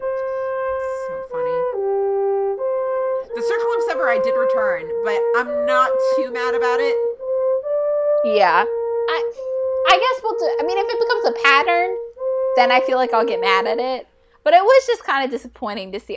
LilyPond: \new Staff \with { instrumentName = "horn" } { \time 4/4 \tempo 4 = 138 c''2. b'4 | g'2 c''4. ais'8~ | ais'4 c''2 ais'4~ | ais'8 d''4 c''4 ais'4.~ |
ais'8 c''4 d''2 ais'8~ | ais'4. c''2 ais'8~ | ais'1 | c''2 ais'2 | }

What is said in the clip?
So funny. The Circle of Severide did return, but I'm not too mad about it. Yeah. I I guess we'll do I mean if it becomes a pattern, then I feel like I'll get mad at it. But it was just kind of disappointing to see.